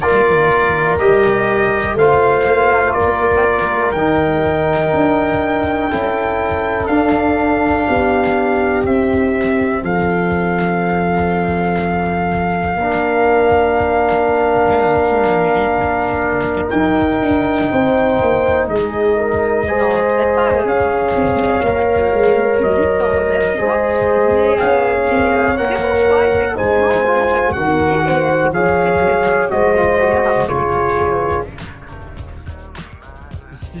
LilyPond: <<
  \new Staff \with { instrumentName = "trumpet" } { \time 4/4 \tempo 4 = 61 d''4 dis''4 f''4 d''4 | g''2. f''4~ | f''4 e''4 f''2~ | f''1~ |
f''4 g''2 dis''4~ | dis''4 f''2 dis''4~ | dis''4 f''4 fis''4 gis''4 | fis''4 f''4 dis''4 cis''4 | }
  \new Staff \with { instrumentName = "horn" } { \time 4/4 ais'2 c''4 ais'4~ | ais'2 a'2 | g'2 a'2~ | a'4 ais'2.~ |
ais'2 c''4 gis'8 ais'8 | c''4 cis''2. | c''4 cis''2 c''4 | ais'8 c''8 cis''4 c''4 gis'4 | }
  \new Staff \with { instrumentName = "trombone" } { \time 4/4 f'4 g'4 f'2 | dis'2 e'4 d'4~ | d'4 c'2.~ | c'4 d'2.~ |
d'4 dis'2. | gis'2 ais'2 | gis'2 ais'4 dis'8 f'8 | fis'4 gis'4 fis'16 f'16 fis'8 f'4 | }
  \new Staff \with { instrumentName = "tuba" } { \time 4/4 ais4 g4 a4 ais4 | dis4 d'4 cis'4 d'4 | b4 c'4 f2~ | f4 ais2.~ |
ais4 dis'8 d'8 c'8 ais8 gis4~ | gis4 cis'8 c'8 ais8 gis8 fis4 | gis4 cis'8 c'8 ais4 gis4 | dis4 f8 fis8 gis4 cis4 | }
>>